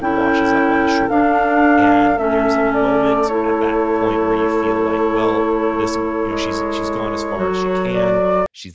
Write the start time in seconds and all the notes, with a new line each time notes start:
0.00 C#4 E4 A4 G5
1.09 D4 F5
2.17 A3 C#4 E5
2.73 D5
3.28 E4 C#5
6.29 G#3
7.36 F#3 F#4
7.93 D5